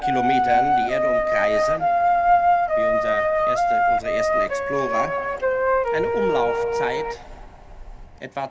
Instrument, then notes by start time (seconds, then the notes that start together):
flute
0.00 F#5
0.88 D#5
1.79 F5
2.68 D#5
3.55 F5
4.03 D#5
4.49 C#5
5.41 C5
5.84 A#4